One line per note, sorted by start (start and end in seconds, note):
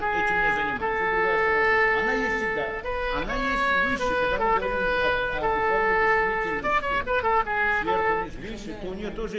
0.00 0.80 G#4
0.80 2.83 A4
2.83 3.24 B4
3.28 3.99 C#5
3.99 4.38 B4
4.38 4.59 A4
4.61 5.41 B4
5.41 6.63 A4
6.63 6.81 D5
6.81 7.02 C#5
7.06 7.22 B4
7.22 7.43 A4
7.45 7.85 G#4
7.85 8.26 A4